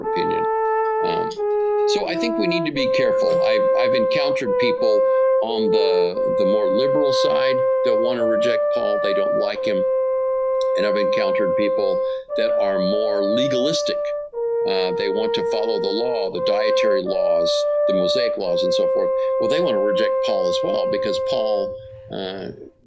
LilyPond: \new Staff \with { instrumentName = "horn" } { \time 4/4 \tempo 4 = 88 a'2 gis'4 e'4 | c''2~ c''8 b'8 c''4 | a'4 c''2. | d''2 c''2~ |
c''2 d''2~ | d''4 ais'2. | c''4 d''2 c''4~ | c''1 | }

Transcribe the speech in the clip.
opinion. Um, so I think we need to be careful. I've, I've encountered people on the the more liberal side that want to reject Paul. They don't like him, and I've encountered people that are more legalistic. Uh, they want to follow the law, the dietary laws, the Mosaic laws, and so forth. Well, they want to reject Paul as well because Paul, uh,